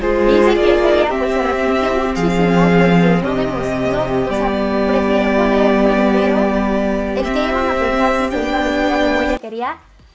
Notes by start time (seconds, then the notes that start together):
0.00 G#3 F4 G#4 C5
0.55 A#3 D5
1.07 C4 G4 E5
2.15 F3 G#4 F5
3.23 C3 G4 D#5
4.28 G3 B3 D5
7.23 C4 E5
8.30 B3 D4 G5